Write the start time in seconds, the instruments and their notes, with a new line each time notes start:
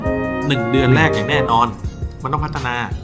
0.00 tuba C4, trombone D#4, horn G#4, trumpet D#5
0.28 horn F#4
0.48 tuba C#4, trombone C#4, horn F4, trumpet F5
1.01 tuba G3, horn A#4, trumpet D#5
1.27 tuba A3, trombone C4, horn C5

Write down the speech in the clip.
1 เดือนแรกอย่างแน่นอน มันต้องพัฒนา